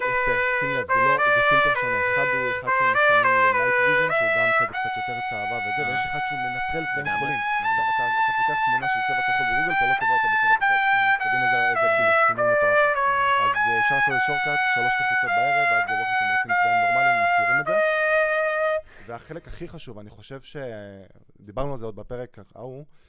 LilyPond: \new Staff \with { instrumentName = "trumpet" } { \time 4/4 \tempo 4 = 102 b'4. c''8 d''4 b'4~ | b'8 c''8 d''8 c''8 b'4 e''4 | fis''1 | gis''4 a''2 fis''4~ |
fis''8 g''8 a''4 g''4 fis''4 | e''4 d''4 cis''4 gis''4 | fis''2 f''4 fis''4 | f''2 dis''2 | }